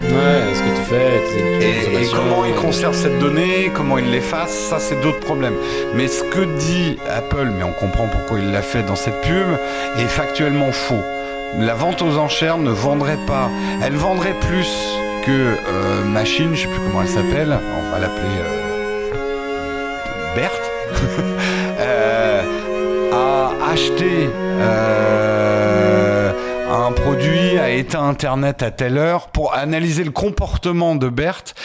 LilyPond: <<
  \new Staff \with { instrumentName = "violin" } { \time 4/4 \tempo 4 = 69 f''4 c''4 cis''2~ | cis''4 c''4 cis''2 | f''1~ | f''2. ais''4 |
gis''2. ais''4 | fis''2 f''2 | dis''2. cis''4~ | cis''2 dis''4 cis''4 | }
  \new Staff \with { instrumentName = "violin" } { \time 4/4 a'8 ais'8 c''8 a'8 ais'4 gis'4 | ais'4 gis'2. | cis''1~ | cis''1 |
c''2 cis''2 | c''2 cis''2~ | cis''2 c''4 gis'4 | ais'8 b'8 cis''4. b'4 ais'8 | }
  \new Staff \with { instrumentName = "viola" } { \time 4/4 c'4 f'2. | dis'2 f'2 | gis'1~ | gis'2 ais'4 dis'4~ |
dis'2 f'4 fis'8 f'8 | dis'4 gis'2 ais'4~ | ais'4 gis'8 fis'16 f'16 fis'4 f'4 | fis'1 | }
  \new Staff \with { instrumentName = "cello" } { \time 4/4 f8 g8 a8 f8 ais4 f4 | g4 gis4 cis2~ | cis4 cis'2.~ | cis'4. c'8 ais8 gis8 g4 |
gis2 cis'4 fis4 | gis2 cis'4 ais4 | fis4 gis2 cis4 | fis8 gis8 ais8 fis8 b4 fis4 | }
>>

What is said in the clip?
Ouais, ce que tu fais, tes habitudes de Et, comment ils et- conservent cette donnée, comment ils l'effacent, ça c'est d'autres problèmes. Mais ce que dit Apple, mais on comprend pourquoi il l'a fait dans cette pub, est factuellement faux. La vente aux enchères ne vendrait pas. Elle vendrait plus que euh, machine, je sais plus comment elle s'appelle, on va l'appeler euh, Berthe, euh, a acheté euh, un produit, a éteint Internet à telle heure pour analyser le comportement de Berthe.